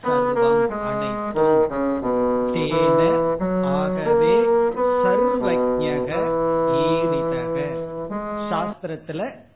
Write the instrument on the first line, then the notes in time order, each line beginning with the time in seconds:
bassoon
0.03 B3
0.34 A#3
0.69 G#3
1.34 D#3
1.69 C#3
2.00 B2
2.69 E3
3.39 F#3
4.03 A#3
4.75 B3
5.38 B2
6.10 E3
8.09 G#3